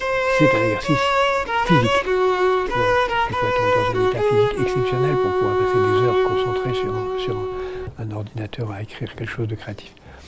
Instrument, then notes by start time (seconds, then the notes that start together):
violin
0.00 C5
0.83 C#5
1.46 A#4
1.66 B4
1.83 C#5
2.05 F#4
2.70 B4
3.08 A#4
3.32 B4
3.93 F#4
4.17 G#4
4.56 F#4